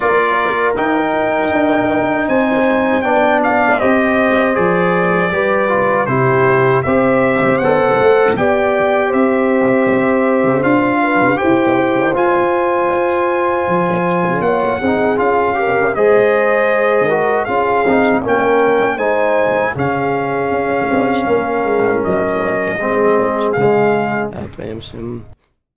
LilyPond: <<
  \new Staff \with { instrumentName = "trumpet" } { \time 4/4 \tempo 4 = 79 d''4 g''2 gis''4 | g''8 f''8 dis''4 d''2 | c''4 e''4 fis''4 g''4 | e''2 f''4 g''4 |
gis''2. fis''4 | f''4 dis''2 f''4 | g''4 gis''4 f''2~ | f''4 dis''2 f''4 | }
  \new Staff \with { instrumentName = "horn" } { \time 4/4 ais'2. c''4 | d''4 c''2 b'4 | g'4 c''2 d''4 | c''2~ c''8 b'8 c''4~ |
c''2. cis''8 gis'8~ | gis'8 ais'8 c''4. ais'8 gis'4 | ais'4 c''4 gis'2 | ais'2 gis'2 | }
  \new Staff \with { instrumentName = "trombone" } { \time 4/4 f'4 dis'2. | d'4 g'4 gis'4 g'8 f'8 | e'4 g'4 a'4 g'4~ | g'2 f'4 g'4 |
f'2.~ f'8 dis'8 | f'8 g'8 gis'4. fis'8 f'8 dis'8 | cis'4 dis'4 cis'2~ | cis'2 c'4 gis4 | }
  \new Staff \with { instrumentName = "tuba" } { \time 4/4 ais4 dis'4 d'4 c'4 | b4 c'4 f4 g4 | c4 c'4 b8 a8 b4 | c'2 d'4 e'4 |
f'2 f4 ais8 c'8 | cis'4 gis2 cis'8 c'8 | ais4 gis4 cis4 cis'8 c'8 | ais8 gis8 fis4 gis4 cis4 | }
>>